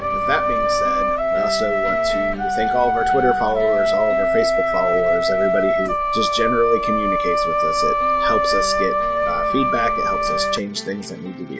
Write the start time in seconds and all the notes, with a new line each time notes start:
0.00 D5
1.17 E5
2.37 F#5
3.54 E5
5.88 D5